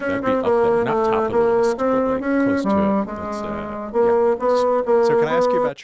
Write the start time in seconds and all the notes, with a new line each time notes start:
0.00 C#4
0.22 C4
0.43 A#3
0.86 A3
1.31 A#3
1.77 C4
2.20 C#4
2.63 G3
3.05 G#3
3.92 A#3
4.39 B3
4.85 A#3
5.27 B3